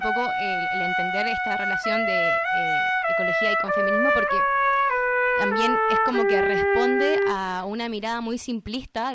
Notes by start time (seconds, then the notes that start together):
0.00 F#5
1.83 E5
2.44 F#5
3.03 E5
3.67 D5
4.28 C#5
4.90 B4
5.51 A4
6.13 G4